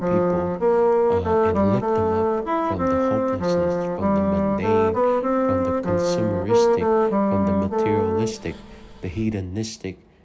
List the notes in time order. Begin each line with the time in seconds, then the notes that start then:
0.00 F3
0.59 A#3
1.23 A3
1.53 G3
1.80 A3
2.45 E4
2.77 C4
3.39 F3
3.99 G3
4.61 A3
4.93 B3
5.21 C4
5.83 F3
6.48 A#3
6.78 A3
7.10 G3
7.69 A3